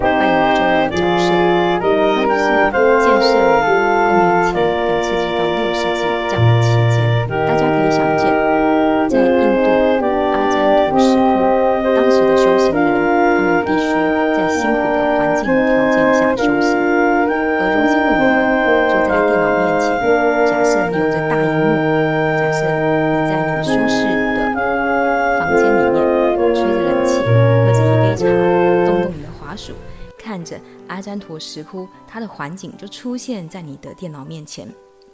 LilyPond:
<<
  \new Staff \with { instrumentName = "clarinet" } { \time 4/4 \tempo 4 = 66 c''4 d''4 dis''8 g''8 f''4~ | f''4 d''2. | ais'2 c''4 d''4 | dis''2 f''4 g''4~ |
g''4 gis''4 f''4 g''4~ | g''4 f''2 g''4~ | g''2 gis''4 f''4~ | f''8 dis''8 cis''2 c''4 | }
  \new Staff \with { instrumentName = "flute" } { \time 4/4 g'4 gis'4 ais'4 c''8 ais'8 | a'4 ais'2. | g'2 gis'4 g'4~ | g'4 c''4 ais'2~ |
ais'4 c''4 ais'2 | c''2 ais'2~ | ais'2 gis'2 | f'2 ais'4 a'4 | }
  \new Staff \with { instrumentName = "horn" } { \time 4/4 dis'4 f'4 dis'8 d'8 c'4 | f'1 | dis'2 f'8 dis'8 d'4 | c'4 g'4 f'4 dis'4 |
d'4 dis'4 f'4 dis'4~ | dis'2 d'4 dis'4~ | dis'2. cis'4 | c'4 ais8 c'8 cis'8 dis'8 f'4 | }
  \new Staff \with { instrumentName = "tuba" } { \time 4/4 c'4 f4 g4 a4 | g8 f8 ais2 ais,4 | dis4 dis'4 c'4 b4 | c'2 d'4 dis'4 |
ais4 c'4 d'4 dis'8 d'8 | c'8 ais8 gis4 ais4 dis4~ | dis2 c'4 cis'4 | a4 ais4 ais,4 f4 | }
>>